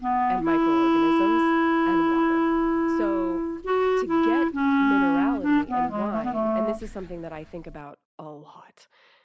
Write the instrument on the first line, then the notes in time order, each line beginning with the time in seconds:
clarinet
0.00 B3
0.42 E4
3.63 F#4
4.05 E4
4.52 C#4
5.40 D4
5.67 B3
5.88 G#3
6.11 A3
6.23 B3
6.32 A3